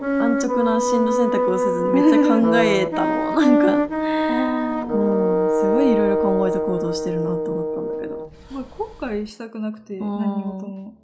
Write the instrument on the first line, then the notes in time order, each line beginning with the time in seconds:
bassoon
0.00 C#4
0.47 B3
2.41 E3
2.91 D#4
3.39 D4
3.89 D#4
4.87 D#3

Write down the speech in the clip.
安直な進路選択をせずにめっちゃ考えたのなんか、すごいいろいろ考えて行動してるなって思ったんだけど。後悔したくなくて、うん何事も。